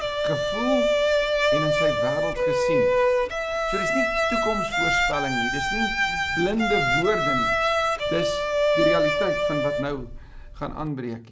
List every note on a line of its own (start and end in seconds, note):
0.00 2.34 D5
2.35 3.29 B4
3.30 4.70 E5
4.70 5.12 F5
5.12 6.53 G5
6.59 7.04 F5
7.04 7.97 E5
7.99 9.86 D5